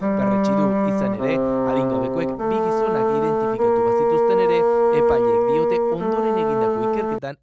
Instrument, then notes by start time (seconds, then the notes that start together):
bassoon
0.00 G3
1.17 C3
2.38 A3
3.57 A#3
5.99 A3